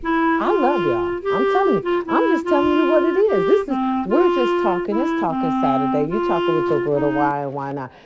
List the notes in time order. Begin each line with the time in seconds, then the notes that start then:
0.02 E4
0.42 F4
1.22 G4
1.82 F4
2.05 E4
2.43 F4
3.25 G4
3.66 C4
4.07 F4
4.87 E4
5.27 C4
6.08 F4
6.92 D#4